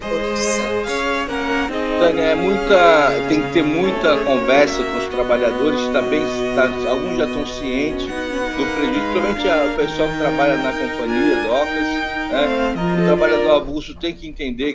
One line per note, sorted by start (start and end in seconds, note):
0.01 0.87 G#3
0.01 1.27 G#4
0.01 0.86 C5
0.01 0.83 D#5
0.83 1.27 C#4
0.83 1.28 C#5
0.83 1.25 F5
1.27 1.68 A#3
1.27 1.69 C#4
1.27 1.70 A#4
1.27 1.70 F#5
1.68 2.11 C4
1.68 2.11 D#4
1.68 3.83 G#4
1.68 2.13 D#5
2.11 5.09 C#4
2.11 2.97 C#4
2.11 3.81 F5
2.97 3.82 C#3
3.81 4.27 A3
3.81 4.05 A4
3.81 4.66 C#5
4.05 4.26 G#4
4.27 5.12 A#3
4.27 8.51 F#4
4.66 5.09 E5
5.10 7.87 B3
5.10 5.95 B3
5.10 8.06 D#5
5.95 8.08 B2
7.89 8.10 C#4
8.06 8.51 B3
8.06 8.30 D#4
8.06 8.91 F#5
8.30 8.41 C#4
8.41 9.36 D#4
8.51 8.94 A#3
8.51 9.37 B4
8.93 9.37 G#3
8.93 9.78 F5
9.36 9.80 A#3
9.36 9.78 D4
9.36 12.30 A#4
9.78 10.64 D#3
9.78 11.03 D#4
9.78 11.06 G5
10.64 11.06 D#4
11.03 11.48 D4
11.03 11.45 F4
11.03 11.50 G#5
11.49 12.34 D#4
11.49 12.35 D#4
11.49 12.35 G5
12.30 12.74 A3
12.30 12.78 C4
12.30 12.73 C5
12.30 12.75 F5
12.74 13.17 F3
12.74 13.65 F4
12.74 12.97 A#4
12.74 13.17 D#5
12.97 13.18 A4
13.17 13.61 A#3
13.17 13.61 A#4
13.17 13.60 D5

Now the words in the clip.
Porto de Santos? Tânia, é muita, tem que ter muita conversa com os trabalhadores, tá bem, tá, alguns já estão cientes do prejuízo, principalmente o pessoal que trabalha na companhia, docas, né? O trabalhador avulso tem que entender